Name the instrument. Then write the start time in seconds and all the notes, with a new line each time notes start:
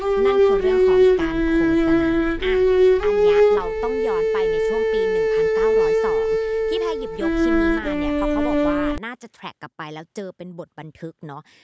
viola
0.00 G4
0.59 F#4
1.17 E4
2.41 F#4
3.00 G#4
3.60 A4
7.20 E4
7.83 D4